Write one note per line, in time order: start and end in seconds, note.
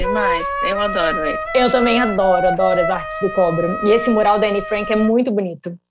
0.02 0.38 B4
0.38 0.74 C#5
0.74 1.45 D#5
1.45 2.18 E5
2.19 2.55 F#5
2.57 2.92 E5
2.92 5.11 D#5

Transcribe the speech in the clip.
É demais, eu adoro ele. Eu também adoro, adoro as artes do Cobra. E esse mural da Anne Frank é muito bonito.